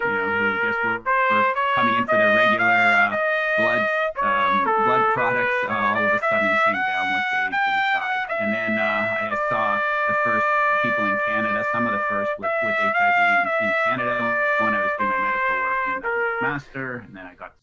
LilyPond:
\new Staff \with { instrumentName = "trumpet" } { \time 4/4 \tempo 4 = 116 ais'2 c''4 cis''4 | dis''4 f''4 dis''2 | cis''4 a'4 b'4 cis''8 d''8 | e''4 fis''4. g''4 fis''8 |
e''2 d''2~ | d''1 | e''4 f''4 e''4 d''4~ | d''4 c''2 ais'4 | }